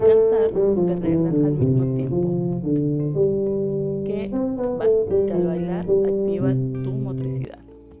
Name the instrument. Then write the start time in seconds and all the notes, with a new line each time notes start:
tuba
0.00 A3
0.54 G3
0.76 F3
1.03 E3
1.30 D3
1.59 C3
2.10 F3
2.63 D3
3.14 G3
4.32 C4
4.57 B3
4.80 A3
5.09 G3
5.32 F3
5.87 G3
6.39 C3